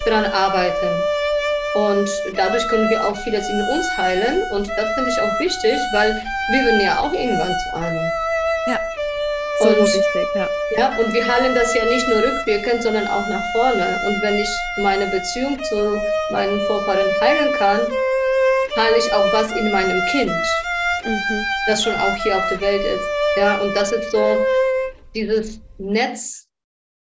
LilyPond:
\new Staff \with { instrumentName = "violin" } { \time 4/4 \tempo 4 = 77 d''2. e''4 | fis''2 e''4 fis''4 | g''4 fis''4 e''4. d''8~ | d''2 e''2 |
f''1 | dis''4 d''2 c''4 | d''4 f''4 e''8 f''8 g''4 | f''8 e''8 d''2 c''4 | }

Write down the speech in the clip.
daran arbeiten. Und dadurch können wir auch vieles in uns heilen. Und das finde ich auch wichtig, weil wir werden ja auch irgendwann zu einem. Ja, so und, wichtig, ja. Ja, und wir heilen das ja nicht nur rückwirkend, sondern auch nach vorne. Und wenn ich meine Beziehung zu meinen Vorfahren heilen kann, heile ich auch was in meinem Kind, mhm. das schon auch hier auf der Welt ist. Ja, und das ist so dieses Netz.